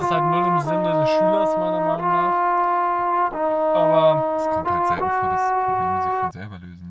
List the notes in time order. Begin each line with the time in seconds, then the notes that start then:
0.00 F4
0.65 D#4
1.98 F4
3.33 D#4
4.64 F4
4.99 F#4